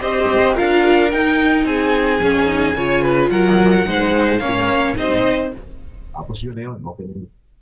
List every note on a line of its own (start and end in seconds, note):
0.00 0.57 C4
0.00 0.54 G4
0.00 0.54 C5
0.00 0.57 D#5
0.54 1.12 D4
0.54 1.09 F4
0.54 1.64 A#4
0.54 1.11 F5
1.11 2.21 D#4
1.11 1.65 D#4
1.11 1.65 G5
1.65 2.20 C4
1.65 2.77 G#4
1.65 3.29 G#5
2.22 2.74 C#4
2.22 2.46 C#4
2.46 2.74 D#4
2.74 3.29 C#3
2.74 3.85 F4
2.74 3.02 C#5
3.02 3.29 B4
3.29 3.85 F#3
3.29 3.86 A#4
3.29 4.38 F#5
3.85 4.39 G#3
3.85 4.40 D#4
3.85 4.40 C5
4.38 4.94 A#3
4.38 4.96 C#4
4.38 4.95 C#5
4.38 4.93 F5
4.96 5.52 C4
4.96 5.51 D#4
4.96 5.53 C5
4.96 5.51 D#5